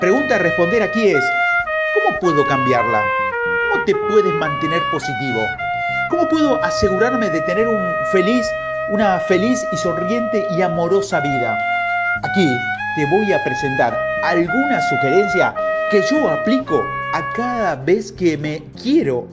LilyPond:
\new Staff \with { instrumentName = "trumpet" } { \time 4/4 \tempo 4 = 108 dis''2 f''4 dis''4 | cis''4 c''4 ais'4 gis'4 | cis''4 fis''4 f''4 dis''4~ | dis''1~ |
dis''1 | f''2 fis''4 gis''4~ | gis''4 dis''4 f''2 | dis''2 cis''2 | }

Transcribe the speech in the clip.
pregunta a responder aquí es, ¿cómo puedo cambiarla? ¿Cómo te puedes mantener positivo? ¿Cómo puedo asegurarme de tener una feliz y sonriente y amorosa vida? Aquí te voy a presentar alguna sugerencia que yo aplico a cada vez que me quiero